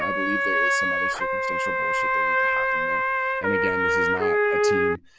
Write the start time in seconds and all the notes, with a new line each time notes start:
0.00 C#5
1.20 C5
3.42 A#4
4.20 G#4